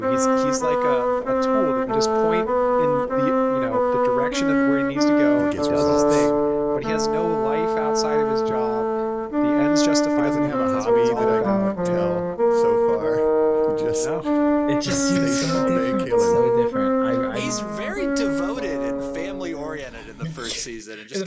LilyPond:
\new Staff \with { instrumentName = "bassoon" } { \time 4/4 \tempo 4 = 97 c'4 b4 c'4 a4 | b4 c'4 b4 cis'4 | d'4 d2 a4~ | a2. d'4~ |
d'4 c'8 ais8 a8 g8 f4 | ais4 dis2 d'4 | cis'4 c'4 ais4 c'4 | gis4 cis'4 cis2 | }